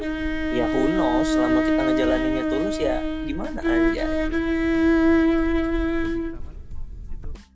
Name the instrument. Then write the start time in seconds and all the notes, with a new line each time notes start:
viola
0.00 D#4
3.62 E4
3.96 D#4
4.31 E4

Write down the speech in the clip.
ya who knows? Selama kita ngejalaninnya tulus ya gimana anjay? Gue bisa mas. Itu